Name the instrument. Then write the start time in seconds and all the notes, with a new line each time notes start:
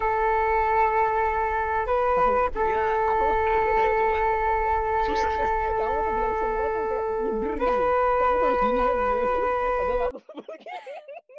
flute
0.00 A4
1.86 B4
2.54 A4
7.58 B4